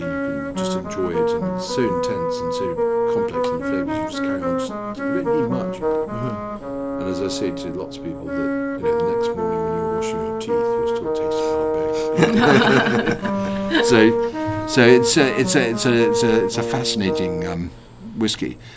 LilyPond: \new Staff \with { instrumentName = "bassoon" } { \time 4/4 \tempo 4 = 109 cis'4 fis8 gis8 ais8 fis8 b4~ | b4 ais4 b8 cis'8 dis'8 cis'8 | c'8 gis8 cis'8 ais8 fis8 dis8 gis4 | cis2. cis'4 |
ais4 a2 ais4 | dis1 | g4 ais4 dis'4 ais8 gis8 | fis8 gis8 ais4 ais,4 dis4 | }